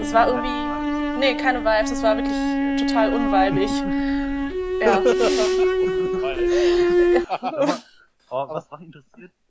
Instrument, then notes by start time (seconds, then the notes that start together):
viola
0.00 D4
1.79 C#4
4.50 F#4
6.34 F4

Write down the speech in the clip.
es war irgendwie, nee, keine Vibes, es war wirklich total unweibig. ja. Aber was mich interessiert,